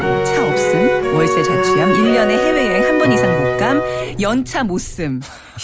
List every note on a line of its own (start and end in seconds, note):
0.00 0.53 F#3
0.00 4.08 F#4
0.00 0.51 A#4
0.00 1.02 F#5
0.51 1.01 G#3
0.51 1.02 B4
1.01 1.52 A#3
1.01 2.04 C#5
1.01 2.55 C#5
1.53 2.04 F#3
2.04 3.04 B3
2.04 4.08 D#5
2.57 4.10 B4
3.04 4.06 B2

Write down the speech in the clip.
뭐차 없음, 월세 자취함, 1년에 해외 여행 한 번 이상 못 감, 연차 못 쓴,